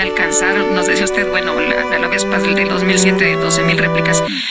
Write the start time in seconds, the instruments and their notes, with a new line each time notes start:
0.00 cello D4, viola F#4, violin A4 D5
1.08 cello B3, violin B4
2.14 cello G3, viola G4
2.68 cello F#3
3.20 cello E3, violin C#5 E5
3.76 violin B4 D5